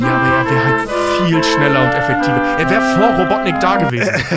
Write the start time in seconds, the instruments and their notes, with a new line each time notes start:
0.00 bassoon C4, clarinet E4, oboe G4, flute C5
0.44 bassoon A3, oboe A4
0.84 bassoon G#3, clarinet F4, oboe B4, flute D5
1.29 bassoon A3, clarinet E4, oboe A4, flute C5
1.72 clarinet D4, bassoon D4
1.78 flute F5
2.18 bassoon B3, oboe G4
2.59 clarinet C4, bassoon C4, flute E5
3.47 bassoon G#3, oboe G#4, flute F5
3.70 bassoon G3, oboe A#4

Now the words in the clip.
Ja, aber er wäre halt viel schneller und effektiver. Er wäre vor Robotnik da gewesen.